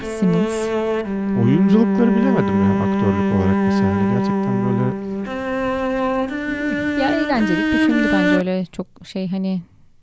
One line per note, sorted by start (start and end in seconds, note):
0.00 1.04 A3
1.04 5.25 G3
5.25 6.28 C4
6.28 7.33 D4
7.39 7.89 D#4
7.89 8.41 D4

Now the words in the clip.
Simmons. oyunculukları bilemedim ya aktörlük olarak mesela. Hani gerçekten böyle Ya eğlencelik bir filmdi bence öyle çok şey hani